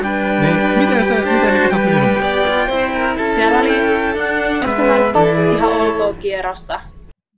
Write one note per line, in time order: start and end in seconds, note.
0.00 1.22 G3
0.00 0.99 D4
0.00 1.24 B4
0.00 1.24 G5
1.01 1.48 G4
1.23 1.71 D4
1.23 1.73 C5
1.23 1.69 A5
1.48 1.72 F#4
1.69 2.19 G3
1.69 2.45 G4
1.69 2.21 B4
1.69 3.15 G5
2.19 2.68 B3
2.19 2.66 D5
2.47 2.70 F4
2.66 3.17 C4
2.66 4.14 E4
2.66 2.90 C5
2.95 3.17 A#4
3.17 4.16 C#4
3.17 4.63 A4
3.17 3.65 A5
3.67 4.16 G5
4.14 4.62 D4
4.14 4.65 D4
4.14 4.65 F#5
4.64 5.13 G#3
4.64 5.14 B3
4.64 5.12 B4
4.64 5.14 E5
5.13 5.59 E3
5.13 6.11 E4
5.13 5.36 A4
5.13 5.62 D5
5.36 5.60 G#4
5.59 6.08 A3
5.59 6.09 A4
5.59 6.11 C#5